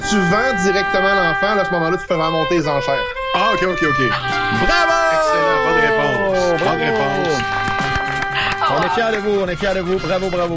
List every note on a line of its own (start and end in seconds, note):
0.00 2.08 G4
2.08 2.61 C5
2.63 3.14 B4
3.14 3.67 C5
3.67 4.20 D5
4.20 5.24 G4
5.24 6.30 A4
6.31 9.47 G4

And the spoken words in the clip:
tu vends directement l'enfant. À ce moment-là, tu fais remonter les enchères. Ah, OK, OK, OK. Bravo! Excellent, bonne réponse. Bravo! Bonne réponse. On est fiers de vous, on est fiers de vous. Bravo, bravo,